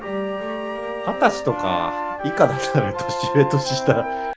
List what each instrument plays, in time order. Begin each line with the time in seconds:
0.00 double bass G3, trombone G4, horn D5, flute A#5
0.40 double bass A3
0.74 double bass A#3
1.10 double bass C4
1.46 double bass D4, trombone F4, flute A5
2.18 double bass E4, trombone G4, flute G5
2.53 horn C5
2.91 double bass F4, trombone F4, flute A5
3.62 double bass C4, trombone E4, flute G5
4.01 horn A#4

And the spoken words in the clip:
二十歳とか以下だったら年上、年下、